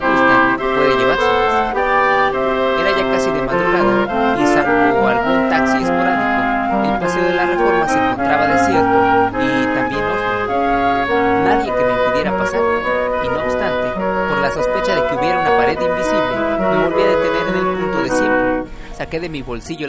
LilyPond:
<<
  \new Staff \with { instrumentName = "flute" } { \time 4/4 \tempo 4 = 103 c''4 e''4 fis''4 g''4 | e''2 c''4 f''4~ | f''4 e''4 f''2 | gis''4 g''4 f''4 g''4 |
gis''2 f''4 fis''4 | dis''4 cis''4 dis''2 | cis''4 dis''8 e''8 fis''4 dis''4 | e''4 dis''8 cis''4. b'4 | }
  \new Staff \with { instrumentName = "oboe" } { \time 4/4 g'4 c''2 d''4 | c''2 a'8 ais'8 c''8 a'8 | g'8 ais'4 g'8 gis'4. ais'8 | c''4 cis''8 dis''8 gis'4 ais'4 |
gis'4 c''4 cis''2 | b'4 ais'8 cis''4 b'16 ais'16 b'4 | ais'4 b'4 cis''4 b'4~ | b'8 ais'8 b'4. ais'8 fis'4 | }
  \new Staff \with { instrumentName = "clarinet" } { \time 4/4 e'4 g'4 a'4 g'4~ | g'2 f'4 c'8 f'8 | d'8 g16 ais16 c'2. | f'4. dis'8 cis'2 |
dis'4 gis'2 cis'4 | fis'1~ | fis'1 | e'8 fis'8 gis'4 fis'8. e'16 dis'4 | }
  \new Staff \with { instrumentName = "bassoon" } { \time 4/4 c4 c'4 b8 a8 b4 | c'4 c4 f8 g8 a8 d'8 | ais4 c'8 c8 f8 gis4 g8 | f4 ais8 c'8 cis'8 c'8 ais4 |
c'4 gis4 cis'4 ais4 | b4 fis8 ais8 b4 b,4 | fis4 b4. ais8 b8 dis'8 | gis8 fis8 e4 fis4 b,4 | }
>>